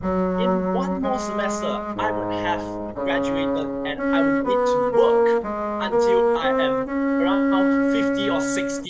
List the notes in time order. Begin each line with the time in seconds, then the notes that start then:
0.02 F#3
1.01 G#3
1.95 G#2
2.95 C#3
3.96 C#4
4.44 B3
4.91 A#3
5.42 G#3
5.90 A#3
6.41 C4
6.85 C#4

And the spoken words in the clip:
in one more semester, I would have graduated and I would need to work until I am around 50 or 60